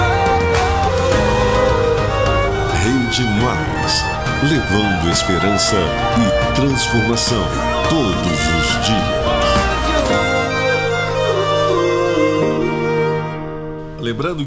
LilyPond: \new Staff \with { instrumentName = "violin" } { \time 4/4 \tempo 4 = 143 ais'2 b'2~ | b'4 cis''4 fis''2~ | fis''4 a''4 g''2 | e''2 d''2 |
g''4 dis''2. | f''4 dis''4 d''4 dis''4 | f''4 g''4 f''8 dis''8 d''4 | c''2 ais'2 | }